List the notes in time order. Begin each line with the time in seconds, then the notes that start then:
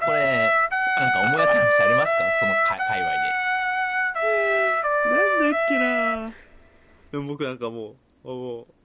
0.00 E5
0.70 F#5
1.37 D5
2.05 E5
2.78 F#5
4.14 E5
4.83 D5
5.51 E5